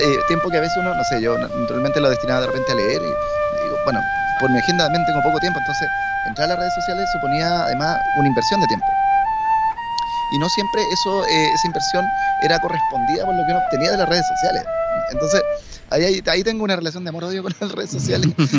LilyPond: \new Staff \with { instrumentName = "flute" } { \time 4/4 \tempo 4 = 123 d''4 f''4. dis''8 d''4~ | d''4 c''4 d''2 | g''2 f''4 g''4~ | g''4 f''2. |
g''4 a''4 g''4 a''4 | ais''2. a''4 | g''2 a''8 g''8 fis''4 | e''8 fis''16 g''16 fis''4 e''4 d''4 | }